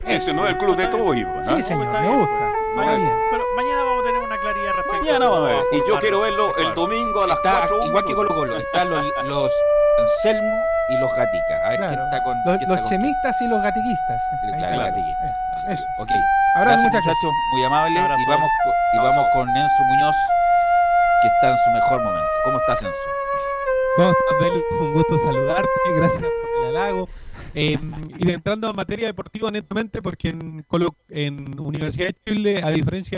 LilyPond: \new Staff \with { instrumentName = "flute" } { \time 4/4 \tempo 4 = 71 fis'2 gis'4 a'4 | b'4 cis''4 b'4 cis''4 | d''2 cis''4 d''4 | e''2 fis''2~ |
fis''2. g''4 | ais''4 a''4 f''4 g''4 | f''2 dis''4 cis''4 | c''4 ais'4 c''4 ais'4 | }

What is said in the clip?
Este no es el club de Toy. ¿ah? Sí, señor, está me gusta. pues. Está bien. Pero mañana vamos a tener una claridad respecto Mañana vamos a ver. Y yo quiero verlo el domingo a las Está 4. igual que Colo Colo. Están los, los Anselmo y los Gatica. A ver Claro. quién está con. los los está con chemistas y los gatiquistas. Claro, está. Gatiquista. Eh, Así es. eso. Ok. Abrazo, Gracias, muchachos. Muy amable. Abrazo. Y vamos, y vamos chao. con Enzo Muñoz, que está en su mejor momento. ¿Cómo estás, Enzo? ¿Cómo estás, Belu? Un gusto saludarte, gracias por el halago. Eh, y entrando a materia deportiva netamente, porque en, Colo- en Universidad de Chile, a diferencia